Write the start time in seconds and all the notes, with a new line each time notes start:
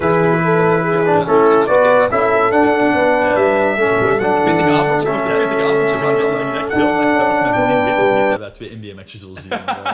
0.00 E3 E4 G#4 B4
0.44 A4
0.82 G#4
1.05 D4
1.26 A3 C#4 E4 A4
1.66 B3 F#4 B4 D5
2.09 C#4 E4 A4 E5
2.51 D4 F#5
2.93 B3 B4
3.35 G3 E5
3.76 A3 C#4 A4
4.00 G3
4.19 F#3 D4 F#5
4.43 E3
4.62 D3
5.00 A3 E5
5.07 C#4
6.69 D4 F#5
7.12 C#4
7.53 B3 B4 G5
7.96 G3